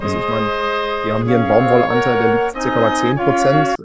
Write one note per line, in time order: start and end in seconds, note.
0.00 1.25 G#3
0.00 1.90 G#4
0.00 1.24 C5
0.00 1.23 D#5
1.25 1.56 C#4
1.25 2.53 C#5
1.25 1.87 F5
1.58 1.88 C4
1.87 2.51 A#3
1.87 2.54 A#4
1.87 2.51 F#5
2.53 3.15 C4
2.53 3.15 D#4
2.53 3.15 D#5
2.53 3.18 G#5
3.15 3.75 C#4
3.15 3.46 F4
3.15 3.75 C#5
3.15 3.75 F5
3.48 3.75 F#4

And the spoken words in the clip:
Also mhm. ich meine, wir haben hier einen Baumwollanteil, der liegt circa bei zehn Prozent.